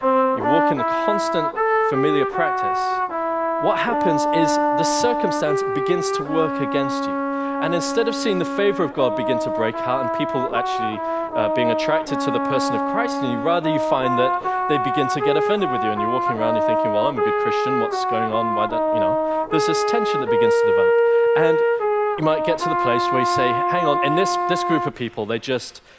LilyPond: \new Staff \with { instrumentName = "trombone" } { \time 4/4 \tempo 4 = 77 c'8 d'8 e'4 a'8 g'8 fis'4 | e'4 d'2 g'4 | cis'2.~ cis'8 dis'8~ | dis'8 e'4 fis'8 e'8 dis'4 cis'8~ |
cis'4. dis'8 f'8 fis'4 gis'8 | fis'8 f'8 dis'4 gis'4 fis'8 f'8 | dis'4 gis'4 ais'2 | gis'8 dis'8 f'2. | }